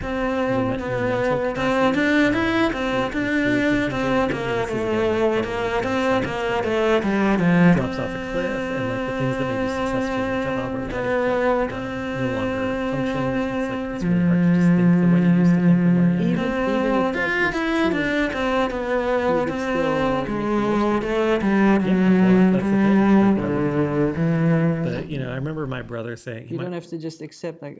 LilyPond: \new Staff \with { instrumentName = "cello" } { \time 4/4 \tempo 4 = 77 c'4 b4 c'8 d'8 e'8 c'8 | d'4 c'8 ais8 a4 ais8 c'8 | ais8 a8 g8 f8 c'2~ | c'2 b4 c'4~ |
c'2 f2~ | f4 c'4 f'8 e'8 d'8 c'8 | b4 c'4 gis4 a8 g8 | fis4 g4 d4 e4 | }